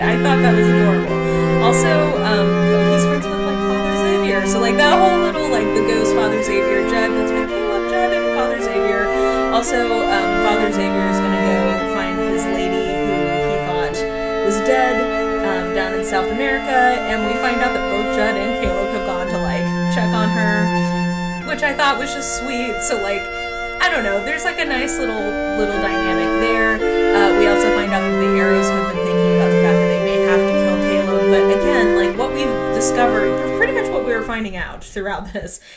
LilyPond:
<<
  \new Staff \with { instrumentName = "violin" } { \time 4/4 \tempo 4 = 56 gis'4 c''4 d''4 dis''4 | d''4 c''2 d''4 | e''4 f''4 e''4. f''8~ | f''4 e''2 f''4~ |
f''2 a''2 | f''2. g''4~ | g''4 f''4 e''4 d''4~ | d''2 c''2 | }
  \new Staff \with { instrumentName = "violin" } { \time 4/4 f'4 g'4 gis'4 g'4~ | g'8 f'8 dis'4 f'2 | g'4 f'4 ais'4 a'4~ | a'1 |
c''1 | d''1 | cis''4 a'8 b'8 cis''16 c''4.~ c''16~ | c''4 b'4 g'2 | }
  \new Staff \with { instrumentName = "viola" } { \time 4/4 c'1 | b4 g4 c'4 ais4~ | ais8 c'8 d'2 cis'4 | d'4 cis'2. |
c'2 f'2~ | f'2. e'8 d'8 | e'4 f'4 g'4 a'4 | g'8 d'8 g'8 f'8 dis'2 | }
  \new Staff \with { instrumentName = "cello" } { \time 4/4 f4 e4 f4 g4~ | g4 c4 a4 ais4~ | ais4. a8 g4 a4 | d4 a2.~ |
a2 f2 | ais1 | a4 d'4 g4 f4 | g2 c2 | }
>>